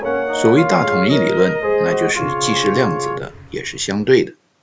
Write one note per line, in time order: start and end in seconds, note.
0.00 0.81 A#3
0.00 0.27 C#4
0.00 1.34 C#5
0.00 0.57 F#5
0.27 0.54 D#4
0.54 1.08 F4
0.54 1.08 F5
0.81 1.06 G#3
1.06 1.60 F#3
1.06 1.62 A#4
1.06 2.16 D#5
1.36 1.49 C5
1.49 1.62 A#4
1.61 2.15 G#3
1.61 1.89 G#4
1.61 2.15 C5
1.90 2.14 F#4
2.14 3.21 F4
2.14 3.25 G#4
2.14 3.24 C#5
2.21 3.28 C#3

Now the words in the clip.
所谓大统一理论，那就是既是量子的，也是相对的。